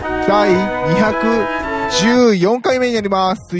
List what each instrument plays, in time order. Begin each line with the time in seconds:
0.00 cello D#4, trombone D#4, flute F#4, trumpet F#5
0.52 cello B3, flute B4
1.08 cello E4, trombone E4, trumpet G#5
1.38 cello D#4
1.63 cello C#4, flute A4, trumpet A5
1.89 cello B3, flute B4